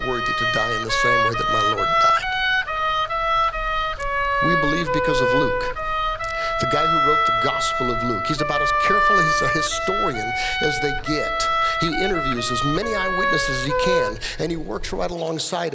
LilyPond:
\new Staff \with { instrumentName = "oboe" } { \time 4/4 \tempo 4 = 136 dis''2 cis''4 dis''4 | e''4 fis''4 dis''4 e''4 | dis''4 cis''2 b'4~ | b'4 dis''4 e''2~ |
e''2. d''4~ | d''2 e''4 fis''4~ | fis''4 e''2 fis''8 e''8 | dis''4 cis''2 b'4 | }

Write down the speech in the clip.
worthy to die in the same way that my Lord died. We believe because of Luke, the guy who wrote the Gospel of Luke. He's about as careful as a historian as they get. He interviews as many eyewitnesses as he can, and he works right alongside